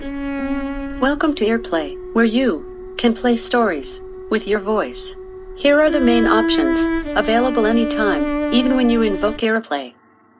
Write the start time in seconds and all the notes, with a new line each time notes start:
0.00 C#4
1.18 F#4
5.88 E4
7.04 D4